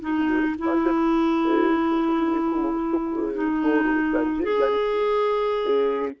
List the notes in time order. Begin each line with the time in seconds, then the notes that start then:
0.00 D#4
0.58 E4
3.34 D#4
4.42 G#4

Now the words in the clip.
bilmiyorum. Ancak e, şu şu cümleyi kurmamız çok e, doğru bence. Yani biz e,